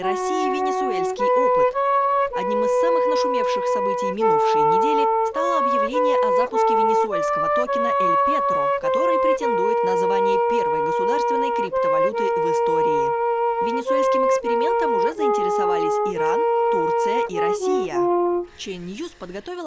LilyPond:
\new Staff \with { instrumentName = "saxophone" } { \time 4/4 \tempo 4 = 104 fis'2 b'4 cis''4 | b'2.~ b'16 a'8.~ | a'4~ a'16 cis''4 b'4 a'8.~ | a'16 d''4 cis''2 c''8.~ |
c''16 ais'2.~ ais'8.~ | ais'16 c''8. ais'2. | c''4 ais'4~ ais'16 gis'4.~ gis'16 | ais'2 gis'8 fis'8 f'4 | }